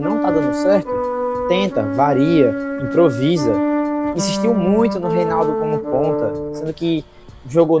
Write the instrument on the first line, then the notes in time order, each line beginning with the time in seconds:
bassoon
0.00 D4
0.84 B3
1.69 C#4
3.34 D4
4.16 G3
5.01 A3
5.81 D3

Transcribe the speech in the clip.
não tá dando certo? Tenta, varia, improvisa. Insistiu muito no Reinaldo como ponta, sendo que jogou